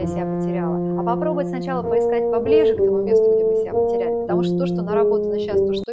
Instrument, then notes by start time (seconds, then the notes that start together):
tuba
0.00 F3
1.83 A#3
2.44 A3
2.77 G3
3.06 A3
3.72 A#3
4.28 F3
4.87 G#3
5.51 G3